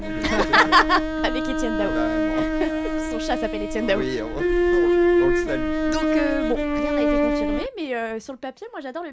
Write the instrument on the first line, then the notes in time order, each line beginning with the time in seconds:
viola
0.00 D#4
4.39 F4
5.45 D#4
6.55 D4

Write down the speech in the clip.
donc, euh, avec Étienne Dao. Vraiment. Son chat s'appelle Étienne Dao. Oui, on, on- on le salue. Donc euh, bon, rien n'a été confirmé, mais euh, sur le papier, moi j'adore le